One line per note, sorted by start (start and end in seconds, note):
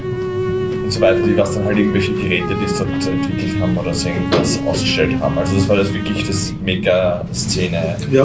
0.00 0.94 F#4
0.95 1.42 F4
1.44 2.38 F#4
2.39 2.84 G#4
2.84 3.29 C#4
3.29 3.76 D#4
3.81 4.74 C#4
4.74 5.22 C4
5.22 5.69 C#4
5.69 6.63 D#4